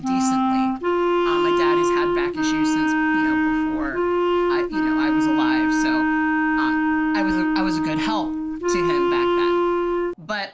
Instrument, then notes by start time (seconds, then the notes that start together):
clarinet
0.00 C4
0.81 F4
2.33 D#4
3.92 F4
4.69 D#4
8.60 F4